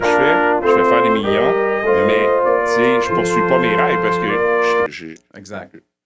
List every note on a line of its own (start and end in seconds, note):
0.00 0.62 A#3
0.00 0.62 D4
0.00 1.21 F4
0.00 0.57 A#4
0.61 1.23 A3
0.61 1.22 C4
0.61 1.22 C5
1.22 1.82 G3
1.22 1.84 G4
1.22 1.84 A#4
1.22 2.44 D#5
1.82 2.43 A3
1.82 4.86 F4
1.82 2.60 C5
2.44 3.07 A#3
2.44 3.05 D5
2.60 3.06 A#4
3.05 4.29 F3
3.05 4.29 A4
3.05 4.27 C5
4.27 4.86 A#3
4.27 4.86 A#4
4.27 4.86 D5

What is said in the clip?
je fais, je fais faire des millions, Mais mais, oui. Tu sais, je poursuis pas mes rêves parce que je- je- Exact.